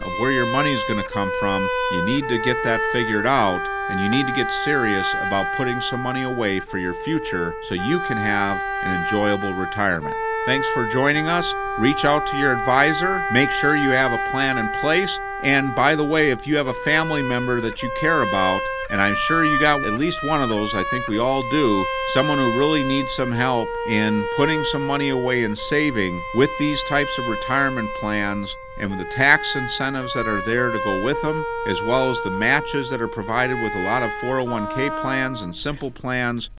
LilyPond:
\new Staff \with { instrumentName = "oboe" } { \time 4/4 \tempo 4 = 54 c''4 b'4 a'4 g'4~ | g'2 a'4 g'4~ | g'4 a'4 g'2~ | g'2. b'4 |
c''4 d''4 dis''8 cis''8 c''4~ | c''4 ais'2 c''4~ | c''2 gis'4 cis''8 c''8 | ais'2 gis'4 dis'4 | }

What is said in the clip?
of where your money is going to come from, you need to get that figured out and you need to get serious about putting some money away for your future so you can have an enjoyable retirement. Thanks for joining us. Reach out to your advisor, make sure you have a plan in place, And by the way, if you have a family member that you care about, and I'm sure you got at least one of those, I think we all do, someone who really needs some help in putting some money away and saving with these types of retirement plans and with the tax incentives that are there to go with them, as well as the matches that are provided with a lot of 401k plans and simple plans,